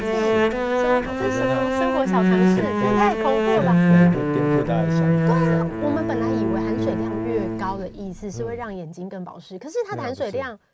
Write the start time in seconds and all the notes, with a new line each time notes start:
0.00 A3
0.51 B3
1.05 C4
2.05 F#3
2.60 G#3
3.11 A3
3.61 F3
4.13 D3
4.66 E3
5.69 A2